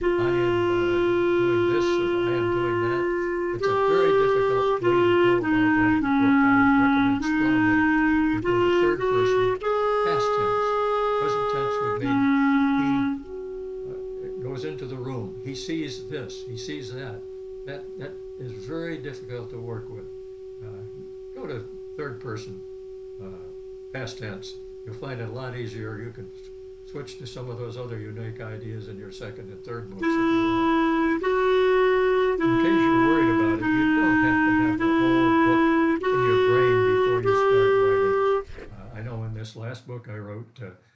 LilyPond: \new Staff \with { instrumentName = "clarinet" } { \time 4/4 \tempo 4 = 50 f'2. g'4 | f'8 dis'8 cis'4 dis'4 f'8 fis'8 | gis'2 cis'4 fis'4~ | fis'1~ |
fis'1~ | fis'1~ | fis'4 e'4 fis'4 e'4 | dis'4 e'4 fis'4 g'4 | }